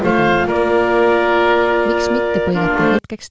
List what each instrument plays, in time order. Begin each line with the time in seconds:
0.00 double bass A3, viola F4, oboe C5, clarinet F5
0.46 double bass A#3, oboe A#4, clarinet D5
2.52 viola D4, oboe F4, clarinet A#4
2.77 double bass A3, clarinet C5